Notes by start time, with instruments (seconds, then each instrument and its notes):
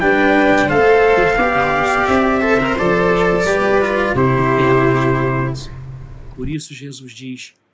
0.00 tuba G3, cello D4, viola B4, trumpet G5
0.66 tuba A3, cello A4, viola C5, trumpet F5
1.37 tuba B3, cello G4, viola D5
2.07 tuba C4, trumpet E5
2.40 cello A4, viola C5
2.59 cello A#4
2.78 tuba F3, cello A4, trumpet D5
3.44 tuba G3, cello G4, viola B4
3.81 cello F4
4.14 tuba C3, cello E4, viola G4, trumpet C5